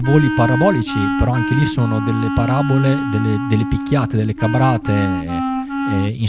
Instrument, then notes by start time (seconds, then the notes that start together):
clarinet
0.02 D#4
0.85 C#4
1.31 D#4
1.74 C#4
4.36 D#4
4.81 C#4
5.24 C4
5.65 C#4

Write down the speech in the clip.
voli parabolici, però anche lì sono delle parabole, delle, delle picchiate, delle cabrate eh, eh, in